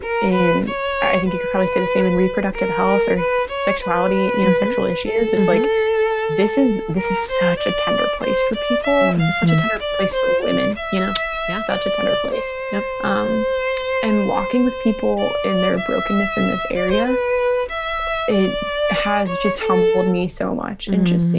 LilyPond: \new Staff \with { instrumentName = "violin" } { \time 4/4 \tempo 4 = 95 ais'8 b'8 cis''4 b'2 | ais'4 b'8 cis''8 b'2 | a'2. ais'8 c''8 | d''4 c''8 d''8 e''8 f''8 e''8 d''8 |
c''8 d''8 e''4. d''4 c''8~ | c''1 | d''4 e''4. d''16 c''16 b'4 | e''4 d''4. cis''8 a'4 | }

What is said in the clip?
in. I think you could probably say the same in reproductive health or sexuality. You know, Mhm. sexual issues. It's Mhm. like this is this is such a tender place for people. This is such a Mhm. tender place for women. You know, Yeah. such a tender place. Yep. Um, and walking with people in their brokenness in this area, it has just humbled me so much and just Mm.